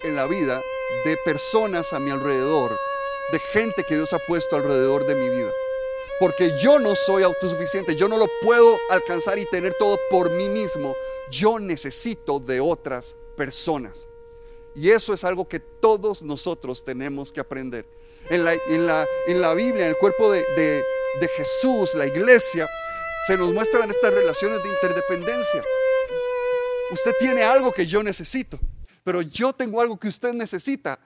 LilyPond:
\new Staff \with { instrumentName = "violin" } { \time 4/4 \tempo 4 = 69 c''2 cis''2~ | cis''4 c''2 cis''4~ | cis''4 ais'2 c''4~ | c''4 ais'2.~ |
ais'1~ | ais'4 c''2.~ | c''2 e''4 a'8 b'8 | cis''4 d''8 c''8 b'4 c''4 | }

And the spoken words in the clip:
en la vida de personas a mi alrededor, de gente que Dios ha puesto alrededor de mi vida. Porque yo no soy autosuficiente, yo no lo puedo alcanzar y tener todo por mí mismo. Yo necesito de otras personas. Y eso es algo que todos nosotros tenemos que aprender. En la, en la, en la Biblia, en el cuerpo de, de, de Jesús, la iglesia, se nos muestran estas relaciones de interdependencia. Usted tiene algo que yo necesito pero yo tengo algo que usted necesita.